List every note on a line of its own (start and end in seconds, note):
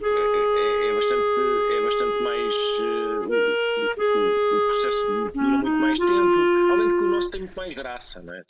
0.00 3.28 G#4
3.28 3.95 A#4
3.96 5.29 G#4
5.34 5.62 C#4
5.62 5.95 D#4
5.97 7.30 F4